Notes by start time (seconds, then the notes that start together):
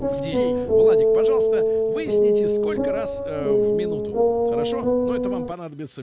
0.00 C#4
0.32 B3
0.68 A3
2.06 G#3
2.76 C#4
3.43 G#3
4.14 A#3
4.82 B3